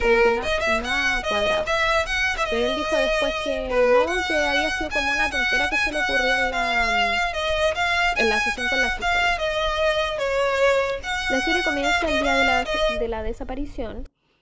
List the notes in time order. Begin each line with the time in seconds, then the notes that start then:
0.00 A#4
0.42 D#5
0.60 E5
0.84 F#5
1.23 D#5
1.66 E5
2.05 F#5
2.37 E5
2.45 D#5
3.70 B4
4.07 F#5
4.90 G#5
5.31 F#5
5.71 G#5
5.92 F#5
6.52 F5
7.33 D#5
7.74 F5
8.15 G#5
8.57 F#5
9.01 F5
9.38 D#5
10.18 C#5
11.03 F#5
11.82 F5
12.07 D#5
12.23 F5
12.65 D#5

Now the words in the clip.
como que nada cuadraba. Pero él dijo después que no, que había sido como una tontera que se le ocurrió en la, mm, en la sesión con la psicóloga. La serie comienza el día de la, de la desaparición.